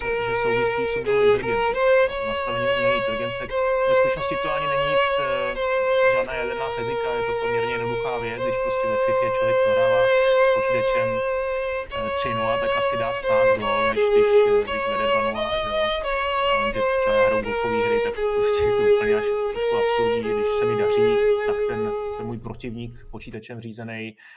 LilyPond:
\new Staff \with { instrumentName = "violin" } { \time 4/4 \tempo 4 = 86 ais'4. gis'8 ais'8 c''8 cis''4~ | cis''4 c''4 cis''2 | c''4 ais'2. | c''1~ |
c''4 cis''2 c''8 cis''8 | gis'4 cis''4 dis''4 cis''4 | c''4 ais'4 gis'2 | ais'4 gis'2. | }